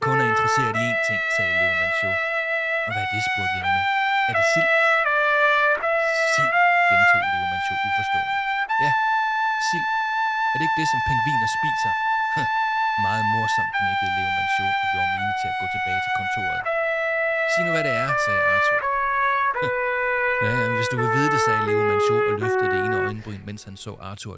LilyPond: \new Staff \with { instrumentName = "trumpet" } { \time 4/4 \tempo 4 = 83 a'4 e''2. | fis''4 g''4 e''4 d''4 | e''4 f''4 g''2 | a''1~ |
a''2. g''4~ | g''4 fis''2 e''4~ | e''4 d''4 cis''4 b'4~ | b'4 a'4 gis'4 fis'4 | }